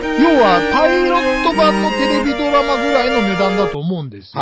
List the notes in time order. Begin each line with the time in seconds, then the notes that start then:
0.00 D#4 A#4 G5
0.40 D4
0.74 C4 C5
1.13 G#5
1.50 G3 A#4 A#5
1.88 G#3 C5
2.23 A#3 A#4 D5 F5
3.37 G#4